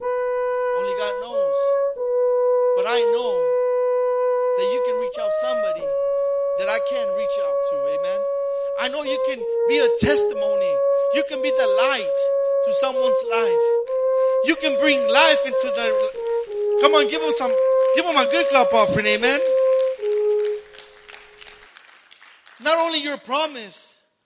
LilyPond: \new Staff \with { instrumentName = "horn" } { \time 4/4 \tempo 4 = 93 b'2 cis''4 b'4~ | b'8 ais'8 b'2. | dis''4 cis''2.~ | cis''2 c''8 ais'4 gis'8 |
cis''4. c''4 cis''4. | c''8 ais'4 c''4 cis''4. | c''16 cis''16 c''8 ais'8 gis'4 ais'8 c''4 | cis''4. c''16 ais'16 c''4 gis'4 | }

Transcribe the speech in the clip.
Only God knows. But I know that you can reach out somebody that I can reach out to. Amen. I know you can be a testimony. You can be the light to someone's life. You can bring life into the. Come on, give them some. Give them a good clap offering. Amen. Not only your promise,